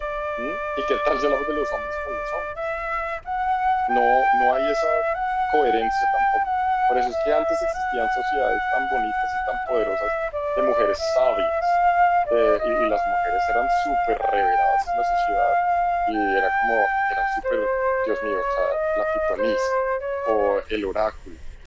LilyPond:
\new Staff \with { instrumentName = "flute" } { \time 4/4 \tempo 4 = 93 d''1 | e''4 fis''4 g''4 e''4 | fis''4 g''4 fis''4 e''4 | fis''2. e''4 |
d''4 e''4 f''4 d''8 dis''8 | f''2 g''4 f''4~ | f''4 g''2 c''4 | cis''4 dis''4 c''4 cis''4 | }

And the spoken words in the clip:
¿Mm? ¿Y qué tal si hablamos de los hombres con los hombres? No, no hay esa coherencia tampoco. Por eso es que antes existían sociedades tan bonitas y tan poderosas de mujeres sabias. Eh, y, y, las mujeres eran súper reveradas en la sociedad y era como, eran súper, Dios mío, o sea, la pitonisa o el oráculo,